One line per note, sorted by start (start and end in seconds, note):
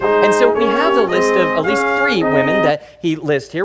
0.00 0.53 G#3
0.00 0.56 D#4
0.00 0.81 G#4
0.00 0.53 C5
0.54 1.09 A#3
0.54 1.11 C#4
0.54 1.07 C#5
0.83 1.09 G4
1.07 1.63 G#3
1.07 1.65 C4
1.07 2.70 G#4
1.07 1.62 D#5
1.63 2.19 C#4
1.63 2.20 C#4
1.63 2.17 F5
2.20 2.70 C4
2.20 2.70 D#4
2.20 2.70 D#5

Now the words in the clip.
And so we have the list of at least three women that he lists here.